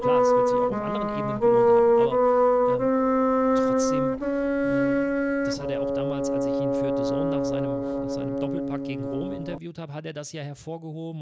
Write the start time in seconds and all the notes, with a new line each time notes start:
0.00 B3
0.70 G#3
1.39 A#3
2.09 B3
2.77 C4
4.19 C#4
5.56 C#3